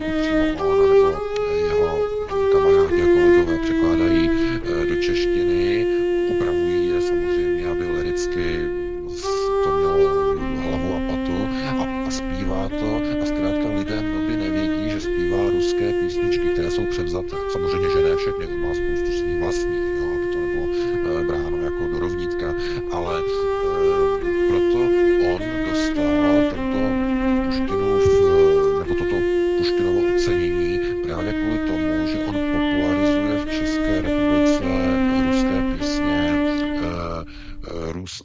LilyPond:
\new Staff \with { instrumentName = "viola" } { \time 4/4 \tempo 4 = 52 dis'8 g'8 gis'4 g'8 f'8 e'4 | f'1 | g'4 c'2 d'4 | dis'4 f'2 g'4 |
f'1 | g'4 f'4 dis'8 d'8 c'4 | g'4 f'2 dis'4 | d'4 dis'8 d'8 c'4 d'4 | }